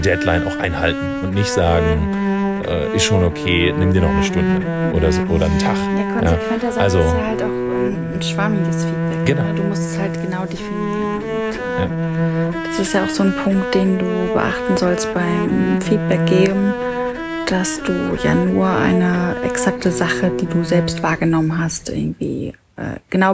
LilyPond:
\new Staff \with { instrumentName = "cello" } { \time 4/4 \tempo 4 = 91 d'4 cis'4 b8 a8 g4 | a4 d4 g8 fis8 e8 fis8 | g4. a8 b4 b,4 | e1 |
gis4 a8 b8 e4 e'8 dis'8 | cis'8 b8 a4 b8 a8 gis8 fis8 | e4 b4 e'8 dis'8 cis'8 b8 | a4 b4 b,4 e4 | }